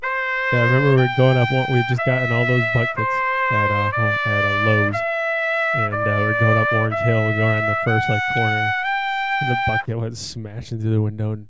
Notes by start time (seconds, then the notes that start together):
0.02 C5
0.97 G5
1.97 E5
2.96 C5
3.92 D5
4.92 E5
5.91 D5
6.90 E5
7.86 F#5
8.83 G5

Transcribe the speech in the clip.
yeah, I remember we were going up. We had just gotten all those buckets at uh at a Lowe's, and uh, we are going up Orange Hill. We go around the first like corner, and the bucket went smashing through the window.